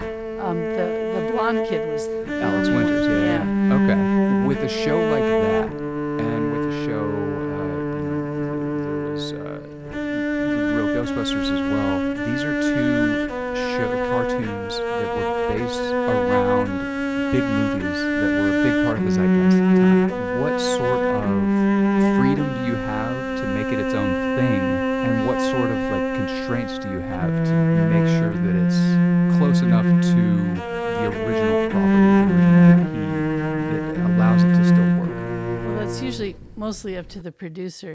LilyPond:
\new Staff \with { instrumentName = "cello" } { \time 4/4 \tempo 4 = 53 a2 d'4 g4 | a4 d2.~ | d8. d'4 cis'4 d'4 b16~ | b8. ais4 b4 cis'4 d'16~ |
d'8. fis4 b4 g4 c'16~ | c'1 | e4 f2 ais8 a8 | g8 f8 dis4 f4 ais,4 | }